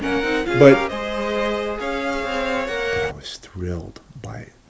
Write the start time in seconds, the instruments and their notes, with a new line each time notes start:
0.00 cello A#3, viola C#4, violin A#4 F#5
0.22 cello C4, viola D#4
0.44 cello C#4, viola F4, violin G#4 F5
0.69 viola G4, violin A#4
0.88 cello G#3, viola G#4, violin C5 D#5
1.79 cello C#4, violin C#5 F5
2.24 cello C4
2.66 cello A#3, viola A#4, violin F#5